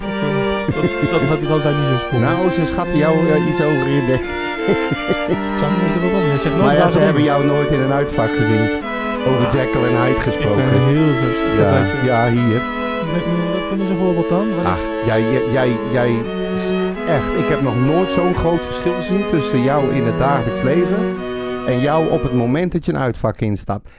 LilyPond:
<<
  \new Staff \with { instrumentName = "violin" } { \time 4/4 \tempo 4 = 85 d''4 f''4 g''2 | a''2 f''4. e''8~ | e''4. d''2 fis''8~ | fis''8 e''8 d''8 cis''4 d''4 e''8~ |
e''8 fis''4 e''4 d''4 cis''8~ | cis''2. dis''4 | e''4 cis''4 dis''2 | cis''2 dis''2 | }
  \new Staff \with { instrumentName = "violin" } { \time 4/4 ais'4 c''4 d''4 c''4~ | c''2 ais'8 a'8 d''8 ais'8~ | ais'8 a'8 g'8 fis'2 a'8~ | a'8 b'4 a'4. gis'8 a'8~ |
a'4. b'2 a'8~ | a'1 | gis'4 fis'2 gis'4~ | gis'4 fis'2. | }
  \new Staff \with { instrumentName = "viola" } { \time 4/4 g'4 f'2 e'4 | f'2~ f'8 e'8 d'4~ | d'8 cis'4 a2 d'8~ | d'8 b4 e'4 d'4 e'8~ |
e'8 d'4 b4 e'4.~ | e'2. fis'4 | b4 cis'4 b2~ | b4 ais4 b4 ais4 | }
  \new Staff \with { instrumentName = "cello" } { \time 4/4 g4 a4 ais4 c'4 | f4 f'8 e'8 d'8 c'8 ais8 g8~ | g8 a4 d2 d'8~ | d'8 gis4 a4 b4 cis'8~ |
cis'8 d'4 gis2 a8~ | a2 gis4 fis4 | gis4 ais4 b4 gis4 | e4 fis4 b,2 | }
>>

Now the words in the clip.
Dat, dat, dat, dat, dat wij niet zo sporen. Nou, ze schatten jou iets hoger in, denk ik. ik zou niet weten waarom. Jij zegt nooit Maar ja, ze hebben dingen. jou nooit in een uitvak gezien. Over Ah, Jekyll en Hyde Ik gesproken. ben heel rustig, dat ja, weet je. ja, hier. Wat- Noem eens een voorbeeld dan. Wanneer- Ach, jij, jij, jij, echt, ik heb nog nooit zo'n groot verschil gezien tussen jou in het dagelijks leven en jou op het moment dat je een uitvak instapt.